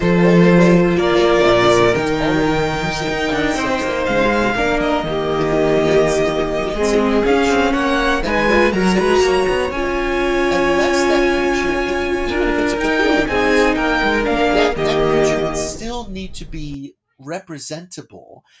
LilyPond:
<<
  \new Staff \with { instrumentName = "violin" } { \time 4/4 \tempo 4 = 122 c''2 d''2 | g''1~ | g''16 f''4. dis''2~ dis''16~ | dis''2~ dis''8. f''4 fis''16~ |
fis''8. gis''4 ais''2 gis''16~ | gis''1~ | gis''2 g''4 gis''4 | g''4 f''4 dis''2 | }
  \new Staff \with { instrumentName = "violin" } { \time 4/4 a'2 ais'2~ | ais'2.~ ais'16 c''8.~ | c''4~ c''16 ais'4 g'4.~ g'16~ | g'4.~ g'16 gis'2 cis''16~ |
cis''8. b'4 ais'8 b'8 cis''4~ cis''16~ | cis''1~ | cis''4 ais'2 gis'4 | ais'4. gis'8 g'2 | }
  \new Staff \with { instrumentName = "viola" } { \time 4/4 f'1 | dis'1~ | dis'4~ dis'16 d'4 ais4.~ ais16~ | ais4.~ ais16 c'4 cis'4~ cis'16~ |
cis'8. dis'8 f'8 fis'2 f'16~ | f'1~ | f'2 dis'8 d'8 dis'4~ | dis'4 d'4 ais2 | }
  \new Staff \with { instrumentName = "cello" } { \time 4/4 f2 ais4 ais,4 | dis2~ dis16 dis'8 d'8 c'8 ais16~ | ais16 gis4 ais4 dis4.~ dis16~ | dis4.~ dis16 gis4 cis'8 c'8 ais16~ |
ais8. gis4 fis8 gis8 ais8 b8 cis'16~ | cis'1~ | cis'4 d'4 dis'4 c'4 | ais8 gis8 ais4 dis2 | }
>>